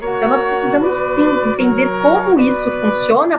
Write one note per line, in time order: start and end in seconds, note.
0.00 0.78 A#3
0.00 3.13 F#4
0.00 0.78 C#5
0.00 0.81 F#5
0.79 1.56 B3
0.79 1.57 B4
0.79 1.57 D5
1.57 2.35 F#3
1.57 2.35 A#4
1.57 2.35 C#5
2.35 3.13 B3
2.35 3.13 B4
2.35 3.13 D5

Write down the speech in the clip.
Então, nós precisamos sim entender como isso funciona